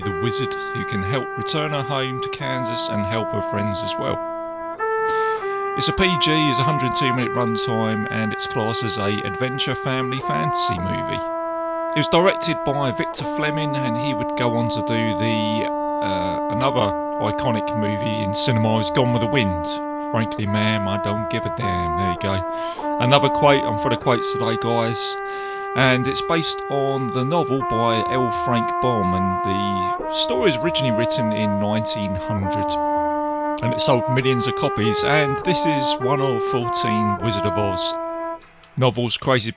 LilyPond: \new Staff \with { instrumentName = "trombone" } { \time 4/4 \tempo 4 = 50 g'2 e'2 | a'8 g'8 f'4 g'2~ | g'8 f'8 e'2 d'4~ | d'1~ |
d'4 e'4 f'8 e'8 d'4 | g'2. f'4~ | f'4 dis'2 d'4 | dis'8 g'8 gis'8 d'8 g'8 f'8 e'4 | }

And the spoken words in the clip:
the wizard who can help return her home to Kansas and help her friends as well. It's a PG, it's 102 minute runtime, and it's classed as a adventure family fantasy movie. It was directed by Victor Fleming, and he would go on to do the uh, another iconic movie in cinema is Gone with the Wind. Frankly, ma'am, I don't give a damn. There you go. Another quote. I'm full of quotes today, guys. And it's based on the novel by L. Frank Baum, and the story is originally written in 1900 and it sold millions of copies. And this is one of 14 Wizard of Oz novels created